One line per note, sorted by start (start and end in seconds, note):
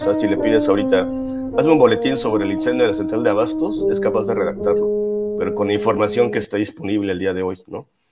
0.00 0.37 D#4
0.39 0.76 D4
0.76 1.52 C4
1.52 2.26 A#3
2.26 3.78 D#4
3.79 4.55 G3
4.58 6.45 G#3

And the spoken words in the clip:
O sea, si le pides ahorita, hazme un boletín sobre el incendio de la central de abastos, es capaz de redactarlo, pero con información que está disponible el día de hoy, ¿no?